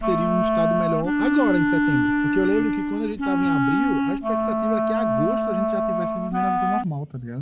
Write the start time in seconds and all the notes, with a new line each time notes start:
0.00 A3
1.03 D4
3.19 C#4
4.21 A3
6.32 B3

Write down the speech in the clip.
teria um estado melhor agora, em setembro. Porque eu lembro que quando a gente tava em abril, a expectativa era que em agosto a gente já tivesse vivendo a vida normal, tá ligado?